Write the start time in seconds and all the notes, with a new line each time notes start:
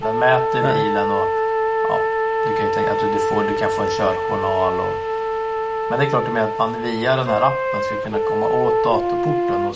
0.01 A4
7.25 C5
8.11 A4
8.92 F4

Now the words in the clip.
Den mäter Nej. bilen och ja, du kan ju tänka att du, du, får, du kan få en körjournal och men det är klart du menar att man via den här appen ska kunna komma åt datorporten och